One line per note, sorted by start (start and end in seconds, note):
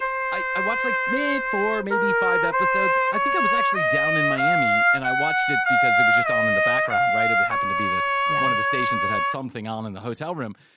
0.00 1.87 C5
1.89 2.51 A#4
2.51 3.12 C5
3.12 3.74 C#5
3.74 4.36 D#5
4.37 4.99 F5
5.03 5.65 F#5
5.65 6.25 F5
6.25 6.88 D#5
6.89 7.49 F5
7.49 9.34 C#5